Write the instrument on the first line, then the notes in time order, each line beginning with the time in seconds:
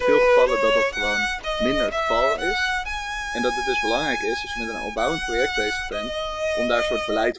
violin
0.00 B4
0.46 C#5
0.92 F#5
1.43 D#5
1.91 E5
2.38 F#5
2.85 G#5
4.96 F#5
5.91 D#5